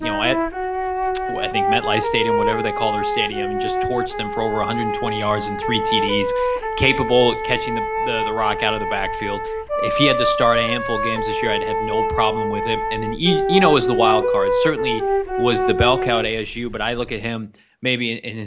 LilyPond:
\new Staff \with { instrumentName = "flute" } { \time 4/4 \tempo 4 = 118 dis'8 e'8 fis'2 g'8 gis'8 | ais'4 gis'4. fis'4. | gis'2. a'4 | b'4 a'2.~ |
a'2. d''4~ | d''4 cis''4 a'2~ | a'2 g'4 fis'4 | b'4 a'8 g'8 fis'2 | }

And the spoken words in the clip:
You know at I think MetLife Stadium, whatever they call their stadium, and just torched them for over 120 yards and three TDs. Capable catching the, the the rock out of the backfield if he had to start a handful of games this year, I'd have no problem with it. And then Eno is the wild card. Certainly was the bell cow at ASU, but I look at him maybe in, in